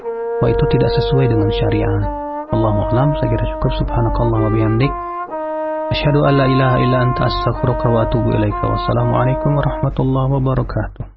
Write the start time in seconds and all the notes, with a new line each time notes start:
0.00 A#3
2.00 D4
2.47 D#4
3.86 D4
4.34 G4
4.80 F4
5.30 D#4
6.23 F4
7.54 D#4
8.50 F4
8.95 D#4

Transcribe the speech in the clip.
bahwa itu tidak sesuai dengan syariat. Allahu a'lam, saya kira cukup subhanakallah wa bihamdik. Asyhadu an la ilaha illa anta astaghfiruka wa atubu ilaika. Wassalamualaikum warahmatullahi wabarakatuh.